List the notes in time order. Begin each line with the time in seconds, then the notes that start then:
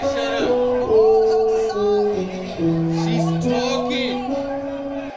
0.01 C#4
0.44 B3
0.87 A3
1.73 G#3
2.14 F#3
2.58 E3
3.42 B3
4.27 C#4